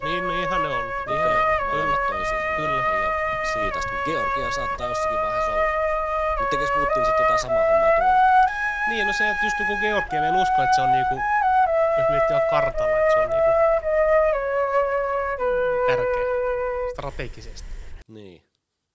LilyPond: \new Staff \with { instrumentName = "flute" } { \time 4/4 \tempo 4 = 113 cis''2 dis''4 cis''4 | dis''2. cis''4~ | cis''4 dis''2. | cis''4 dis''4 e''4 fis''4 |
gis''2. fis''4~ | fis''4 gis''8 fis''8 e''2 | dis''4 e''4 dis''4 cis''4~ | cis''4 b'2. | }